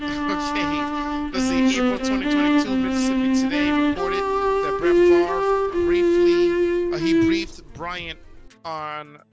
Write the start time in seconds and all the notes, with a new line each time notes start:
0.00 D4
1.33 C4
1.74 B3
1.99 C4
2.23 D4
2.65 C4
3.51 D4
3.97 G4
4.82 F4
5.27 G4
5.73 F4
7.00 E4